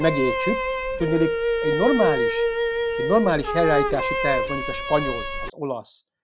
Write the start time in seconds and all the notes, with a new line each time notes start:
0.00 C5
1.00 A#4
3.44 G#4
3.98 C5
4.48 C#5